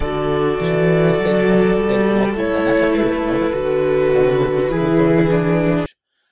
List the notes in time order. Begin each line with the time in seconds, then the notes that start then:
0.00 D3 F#4 A4 D5
0.59 E3
1.18 F#3
1.77 G3
2.35 A3 E4 C#5
2.94 B4
3.53 D3 F#4
4.70 E3 E4 G#4
5.30 D4